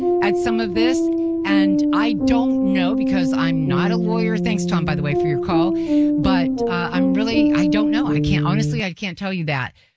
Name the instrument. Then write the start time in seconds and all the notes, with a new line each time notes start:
tuba
0.00 F4
0.73 E4
1.46 D4
2.20 C4
3.66 F3
5.11 F4
5.50 E4
5.86 D4
6.22 C4
6.57 A#3
6.92 C4
7.33 D4
8.04 D3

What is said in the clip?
at some of this. And I don't know because I'm not a lawyer. Thanks, Tom, by the way, for your call. But uh, I'm really, I don't know. I can't, honestly, I can't tell you that.